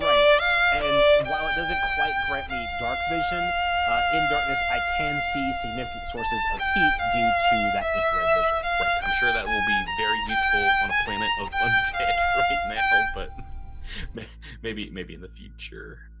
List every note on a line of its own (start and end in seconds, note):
0.01 0.39 D5
0.39 0.80 F5
0.81 1.22 D5
1.24 2.48 G5
2.49 6.16 F5
6.16 6.58 A5
6.59 6.98 G5
6.98 7.81 F5
7.81 8.62 E5
8.62 9.01 F5
9.01 9.42 G5
9.45 9.86 G#5
9.86 10.27 A#5
10.28 10.89 G5
10.89 11.06 G#5
11.06 11.47 A#5
11.52 11.93 G5
11.93 12.74 F5
12.74 13.15 G5